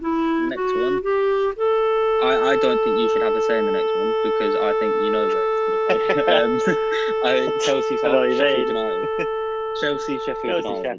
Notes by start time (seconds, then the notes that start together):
0.00 E4
0.53 F#4
1.02 G4
1.55 A4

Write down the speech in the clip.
next one. I, I don't think you should have a say in the next one because I think you know where it's going to go. um, I, Chelsea, I know what you Sheffield. United. Chelsea, Sheffield Chelsea, United.